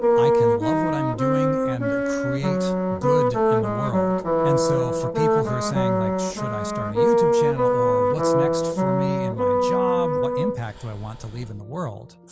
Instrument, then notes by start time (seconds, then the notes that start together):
bassoon
0.00 A#3
0.59 D#4
1.17 C4
1.79 C#4
2.42 F#3
3.00 B3
3.33 A3
3.61 G#3
3.91 F#3
4.23 E3
5.13 A3
5.44 G#3
5.73 F#3
6.35 G#3
6.94 A#3
7.55 B3
8.16 E3
8.75 F#3
9.36 B3